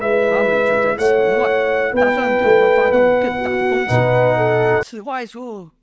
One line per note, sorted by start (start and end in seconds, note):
0.00 0.97 G#3
0.00 3.86 E4
0.00 0.98 B4
0.00 0.97 E5
0.97 1.92 A3
0.97 1.93 C#5
0.97 1.94 F#5
1.92 2.41 B3
1.92 3.38 B4
1.92 2.92 G5
2.44 2.91 A3
2.91 3.88 B3
2.91 4.83 F#5
3.38 3.86 F#4
3.86 4.83 B2
3.86 4.83 D#4
3.86 4.36 B4
4.36 4.83 A4